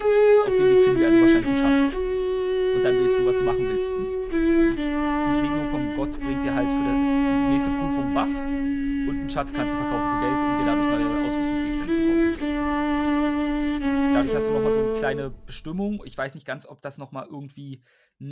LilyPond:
\new Staff \with { instrumentName = "viola" } { \time 4/4 \tempo 4 = 126 gis'4 fis'4 e'4 cis'4 | fis'1~ | fis'4 e'4 d'2~ | d'4 cis'2.~ |
cis'1 | d'1~ | d'4 e'4 d'2~ | d'4 cis'4 a2 | }